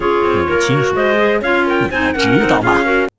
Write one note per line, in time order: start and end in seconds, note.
0.00 0.20 C#4
0.00 0.70 F4
0.00 0.46 G#4
0.00 0.93 C#5
0.23 0.47 C4
0.47 0.95 A#3
0.47 0.95 A#4
0.71 1.16 F#4
0.95 1.41 G#3
0.95 1.41 C5
0.95 1.42 D#5
1.16 1.40 G#4
1.41 1.89 C#4
1.41 1.91 F4
1.41 1.65 C#5
1.41 1.66 F5
1.66 1.90 A#4
1.66 1.90 G5
1.90 2.15 C4
1.90 2.15 D#4
1.90 2.15 C5
1.90 2.13 G#5
2.13 2.39 A#3
2.13 2.37 C#4
2.13 2.62 A#4
2.13 2.60 F#5
2.37 2.61 C4
2.37 2.61 D#4
2.61 3.09 C#4
2.61 2.83 F4
2.61 2.84 G#4
2.61 3.09 F5
2.83 3.07 F#4
2.83 3.08 A#4